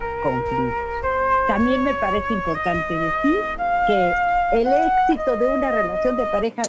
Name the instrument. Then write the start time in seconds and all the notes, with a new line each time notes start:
flute
0.00 A#4
1.03 C5
1.54 C#5
2.54 D#5
3.57 F5
4.63 F#5
5.15 D#5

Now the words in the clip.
conflictos. También me parece importante decir que el éxito de una relación de pareja